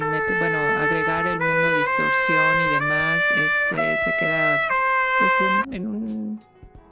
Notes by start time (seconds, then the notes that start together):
0.00 A4
1.40 B4
1.86 C5
2.80 D5
3.76 E5
4.69 C5